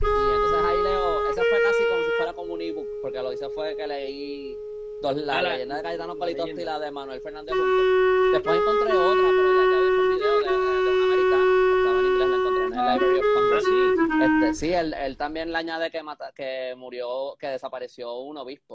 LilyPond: \new Staff \with { instrumentName = "clarinet" } { \time 4/4 \tempo 4 = 132 gis'2. ais'4~ | ais'4 gis'2.~ | gis'1~ | gis'1~ |
gis'8 fis'2 gis'4 fis'8~ | fis'2~ fis'8 gis'8 fis'4~ | fis'1 | b8 fis'8 gis'4 fis'8. e'16 dis'4 | }